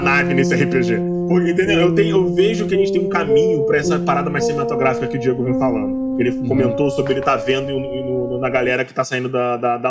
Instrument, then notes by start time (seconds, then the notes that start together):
tuba
0.00 F3
1.65 E3
2.18 F3
2.72 G3
3.26 A3
3.83 F3
4.37 A#3
5.44 C4
6.54 C#4